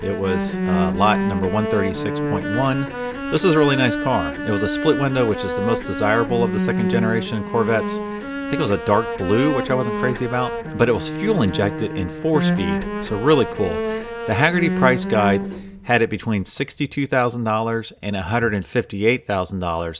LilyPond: \new Staff \with { instrumentName = "cello" } { \time 4/4 \tempo 4 = 124 a8 g8 fis4 g4 a4 | d4 d'8 cis'8 b8 cis'8 d'4~ | d'8 cis'8 d'4. cis'8 b4 | cis'4 fis2 gis4~ |
gis4 cis'4 ais4 c'4 | gis4 ais4 dis2~ | dis4. f8 g8 gis8 ais4 | a4 ais4 fis4 g4 | }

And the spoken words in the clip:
It was uh, lot number 136.1. This is a really nice car. It was a split window, which is the most desirable of the second generation Corvettes. I think it was a dark blue, which I wasn't crazy about, but it was fuel injected and four speed. So really cool. The Hagerty price guide had it between $62,000 and $158,000.